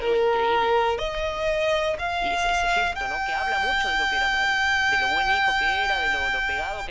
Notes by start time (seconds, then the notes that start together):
0.00 A#4
0.98 D#5
1.98 F5
2.95 G5